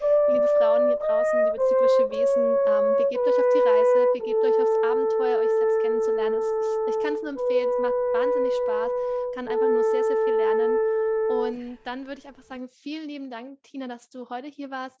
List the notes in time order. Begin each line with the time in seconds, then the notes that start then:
0.00 D5
1.00 D#5
1.56 C5
2.10 C#5
3.14 B4
4.19 A4
7.35 B4
9.45 A4